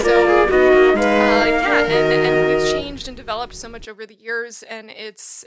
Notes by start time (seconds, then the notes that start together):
0.00 A#3 F4 A#4 D5
0.27 G#4
0.48 B3 D#4 F#4 D#5
0.72 A#3
0.93 G#3 B4 F5
1.44 A#3 A#4
1.65 D4
1.87 D#3 F#4 D#5